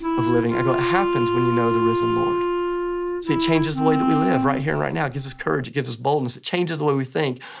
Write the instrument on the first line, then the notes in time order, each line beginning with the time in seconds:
clarinet
0.00 E4
0.48 F4
3.23 E4
3.72 C4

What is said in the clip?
of living. I go, it happens when you know the risen Lord. See, it changes the way that we live right here and right now. It gives us courage, it gives us boldness, it changes the way we think,